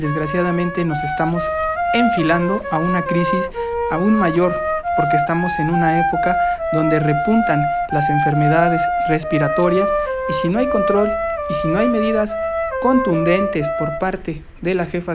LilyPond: \new Staff \with { instrumentName = "flute" } { \time 4/4 \tempo 4 = 137 cis''2 fis''4 dis''4 | f''4 cis''8 c''8 cis''4 c''4 | ais'4 cis''4 dis''4 f''4 | gis''4 g''4 f''4 e''4 |
f''2 g''4 f''4~ | f''4 dis''4 d''4 c''4 | d''4 e''4 d''2 | e''4 c''4 d''4 e''4 | }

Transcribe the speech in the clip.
desgraciadamente nos estamos enfilando a una crisis aún mayor porque estamos en una época donde repuntan las enfermedades respiratorias y si no hay control y si no hay medidas contundentes por parte de la jefa